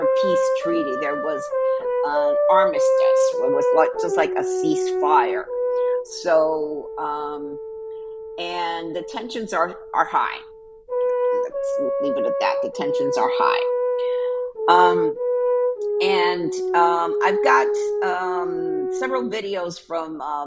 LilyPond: \new Staff \with { instrumentName = "horn" } { \time 4/4 \tempo 4 = 99 c''4 d''4. c''8 b'8 d''8~ | d''8 c''4 b'4 a'16 g'16 fis'4~ | fis'4 b'4 a'2~ | a'1~ |
a'2 b'4 cis''4~ | cis''4 b'2. | a'4 b'4 gis'4 fis'4 | gis'2 fis'2 | }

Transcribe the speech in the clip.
a peace treaty there was an armistice. It was like just like a ceasefire. So, um, and the tensions are are high. Let's leave it at that. The tensions are high. Um, and um, I've got um, several videos from uh,